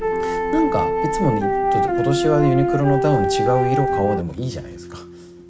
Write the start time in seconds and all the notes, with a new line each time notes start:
0.00 A4
1.40 G4
1.87 F4
2.82 G4